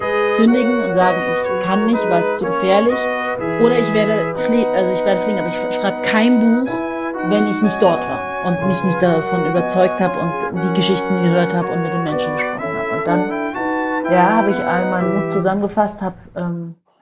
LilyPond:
<<
  \new Staff \with { instrumentName = "trumpet" } { \time 4/4 \tempo 4 = 124 dis''4 fis''4 dis''4 cis''4 | b'4 cis''4 dis''4 e''4~ | e''4 fis''2.~ | fis''4.~ fis''16 gis''4 fis''4 gis''16~ |
gis''2~ gis''8. fis''4 gis''16~ | gis''4.~ gis''16 fis''2~ fis''16 | cis''4 d''4 e''4 fis''8 g''8 | a''4 g''4 fis''4 e''4 | }
  \new Staff \with { instrumentName = "horn" } { \time 4/4 b'4 cis''4. b'4 ais'8 | b'4 cis''4 b'2~ | b'1~ | b'2.~ b'8. dis''16~ |
dis''8. cis''4. b'8 ais'4 dis''16~ | dis''8. cis''8 gis'8 ais'2~ ais'16~ | ais'4 b'4 a'2 | b'1 | }
  \new Staff \with { instrumentName = "trombone" } { \time 4/4 gis'4 fis'2. | dis'4 cis'4 fis'4 gis'4~ | gis'4 dis'2.~ | dis'4.~ dis'16 e'4 fis'4~ fis'16~ |
fis'4.~ fis'16 f'4 fis'4~ fis'16~ | fis'8. f'4 cis'2~ cis'16 | fis'2 e'4 d'8 e'8 | fis'4 e'4. dis'8 g'4 | }
  \new Staff \with { instrumentName = "tuba" } { \time 4/4 gis4 ais4 b4 fis4 | gis4 ais4 b4 e4~ | e4 b2.~ | b4.~ b16 e'4 dis'4 cis'16~ |
cis'16 b8 cis'4 cis4 fis4 b16~ | b8. cis'4 fis2~ fis16~ | fis4 b4 cis'4 d'4 | dis'4 e'4 b4 e4 | }
>>